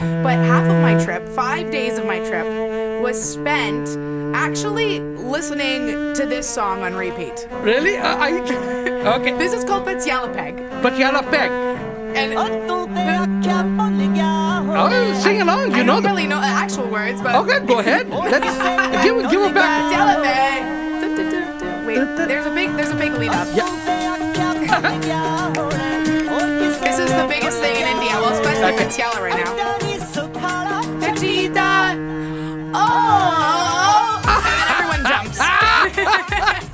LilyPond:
\new Staff \with { instrumentName = "cello" } { \time 4/4 \tempo 4 = 56 e4 a2 d4~ | d4 d'4 ais4 b4~ | b2 c'8 b8 a4 | g1~ |
g4 c'4 d'4 dis'4 | d'2 dis'4 dis4 | dis'8 d'8 c'8 ais8 a4 ais4 | dis1 | }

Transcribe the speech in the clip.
But half of my trip, five days of my trip, was spent actually listening to this song on repeat. Really? Uh, I, okay. This is called Patiala Peg. But yellow peg. And Oh, sing along. You I know don't the. really know the actual words, but Okay, go ahead. Let's give it, give it back. Patiala Peg. Du- du- du- du. Wait, there's a big there's a big lead up. This is the biggest thing in India, well, especially Okay. Patiala right now. Cheetah. Oh. oh! And then everyone jumps.